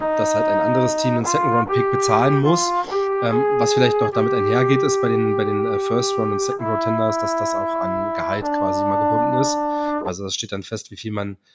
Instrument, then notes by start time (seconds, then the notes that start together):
trombone
0.00 D#4
1.25 F4
1.68 G4
2.44 F4
2.91 G4
3.30 G#4
4.12 G4
6.59 E4
8.41 D4